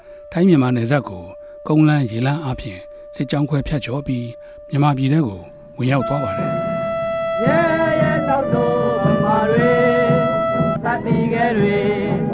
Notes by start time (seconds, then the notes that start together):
0.00 D5
5.98 E5
8.39 D5
9.59 E5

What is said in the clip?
ထိုင်းမြန်မာနယ်စပ်ကိုကုန်းလန်းရေလန်းအပြင်စစ်ကြောင်းခွဲဖြတ်ကျော်ပြီးမြန်မာပြည်ထဲကိုဝင်ရောက်သွားပါတယ်ရဲရဲတောက်တို့ဗမာတွေသတ်တီကဲတွေ